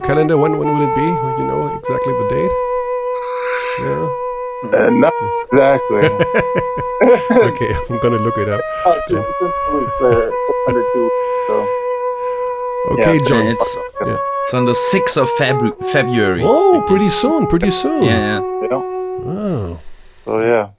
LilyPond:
\new Staff \with { instrumentName = "saxophone" } { \time 4/4 \tempo 4 = 99 fis'8 gis'8 a'2 b'4~ | b'1 | ais'4 b'2.~ | b'4 cis''4 dis''4 cis''4~ |
cis''4 b'2.~ | b'2. cis''4 | b'4 ais'8 gis'8 fis'4 gis'4~ | gis'4 fis'2. | }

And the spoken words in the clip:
calendar. When when will it be? You know exactly the date. Yeah. Uh, not exactly. Okay, I'm gonna look it up. Uh, two, it's two weeks. They're under two weeks. So Okay, Yeah. John. It's, Yeah. it's on the 6th of Febru- February. Oh, pretty soon. Pretty soon. Yeah, yeah. yeah. Oh. So yeah.